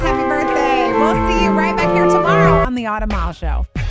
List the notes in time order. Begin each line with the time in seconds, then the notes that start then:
0.00 C4 E4 G4 C5
0.44 B3
0.91 A3 A4
1.34 G3
1.80 F3 F4 D5
2.22 E3 G4 C#5 E5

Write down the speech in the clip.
Happy birthday. We'll see you right back here tomorrow on the Autumn Mile Show.